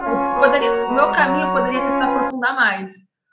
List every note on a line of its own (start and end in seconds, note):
0.00 0.29 C#4
0.00 0.58 F4
0.00 0.85 C#5
0.00 0.58 G#5
0.33 0.58 B3
0.58 0.87 A#3
0.58 1.74 F#4
0.58 1.74 A#5
0.85 1.15 G#3
0.85 1.14 B4
1.16 1.73 F#3
1.16 2.02 C#5
1.74 2.30 C#4
1.74 2.30 F4
1.74 2.30 G#5
2.02 2.30 B4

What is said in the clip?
Poderia, o meu caminho poderia ter sido aprofundar mais